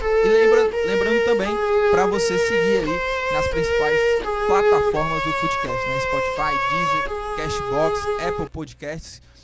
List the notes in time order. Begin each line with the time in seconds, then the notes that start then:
0.00 A4
0.72 A#4
1.44 G#4
2.13 A#4
2.86 C5
3.52 A#4
4.23 G#4
4.95 C#5
5.68 C5
6.37 C#5
7.06 G#4